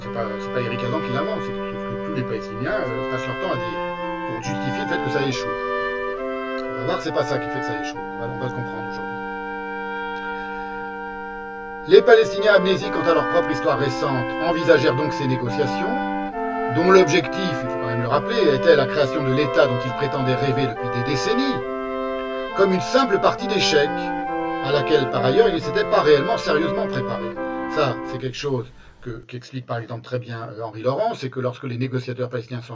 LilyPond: <<
  \new Staff \with { instrumentName = "flute" } { \time 4/4 \tempo 4 = 68 d''2. e''4 | a''4 g''4 d''4 e''4 | fis''4 g''2.~ | g''4. d''4 g''4.~ |
g''8 a''4 g''4 f''4 e''8~ | e''8 d''4 e''4 f''4 g''8~ | g''8 e''4 f''4 g''4. | f''4 e''8 d''4. c''4 | }
  \new Staff \with { instrumentName = "oboe" } { \time 4/4 b'2. c''4~ | c''4 b'8 c''8 d''4 c''8 b'8 | a'4 ais'2.~ | ais'2 c''8 d''4 c''8~ |
c''4. b'4 a'4 g'8 | a'8 b'4 c''2 d''8~ | d''8 c''2 b'4 c''8~ | c''8 b'8 c''4. b'8 g'4 | }
  \new Staff \with { instrumentName = "clarinet" } { \time 4/4 g'1 | f'8 e'8 d'4 g'2 | d'1~ | d'4. g'4 d'4 e'8~ |
e'8 f'8 e'8 d'4 c'8 d'8 e'8 | f'8 g'2 a'4 g'8~ | g'4. a'4 g'8 d'8 e'8 | f'8 g'8 a'4 g'8. f'16 e'4 | }
  \new Staff \with { instrumentName = "bassoon" } { \time 4/4 g2. c4 | f4 g8 a8 b4 c'4 | d'4 g2.~ | g2 a8 b4 c'8~ |
c'8 f4 g4 a8 b8 c'8~ | c'8 g4 c'8 b8 a4 b8~ | b8 c'4 a4 g8 f8 e8 | a8 g8 f4 g4 c4 | }
>>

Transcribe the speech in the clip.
C'est pas, pas Eric Adam qui l'invente, c'est ce que tous les Palestiniens euh, passent leur temps à dire pour justifier le fait que ça a échoué. On va voir que c'est pas ça qui fait que ça a échoué. On va le comprendre aujourd'hui. Les Palestiniens amnésiques, quant à leur propre histoire récente, envisagèrent donc ces négociations, dont l'objectif, il faut quand même le rappeler, était la création de l'État dont ils prétendaient rêver depuis des décennies, comme une simple partie d'échecs à laquelle, par ailleurs, il ne s'était pas réellement sérieusement préparé. Ça, c'est quelque chose qu'explique par exemple très bien euh, Henri Laurent, c'est que lorsque les négociateurs palestiniens sont